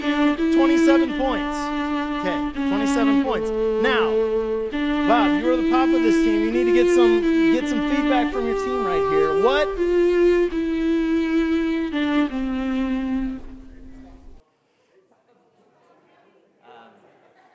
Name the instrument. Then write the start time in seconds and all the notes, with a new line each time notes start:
viola
0.00 D4
0.38 E4
1.07 D4
2.55 C#4
3.25 A3
4.72 D4
5.42 E4
6.53 F4
7.22 E4
7.60 D4
8.32 G4
9.76 F4
10.51 E4
11.92 D4
12.29 C4